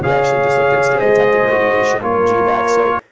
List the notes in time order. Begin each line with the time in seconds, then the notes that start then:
0.00 C#3 G#4 C#5 F5
0.99 G#3 C5 D#5
1.50 F#4
2.01 A#3 F4 A#4 C#5